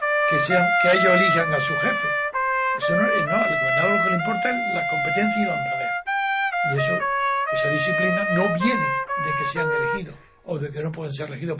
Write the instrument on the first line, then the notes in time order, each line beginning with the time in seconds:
trumpet
0.00 D5
0.49 F5
0.93 E5
1.39 D5
2.33 C5
2.81 D5
3.26 E5
4.18 F5
6.05 G5
6.51 F5
6.76 D#5
7.00 C#5
7.46 D#5
8.59 C5
9.08 C#5
9.55 A#4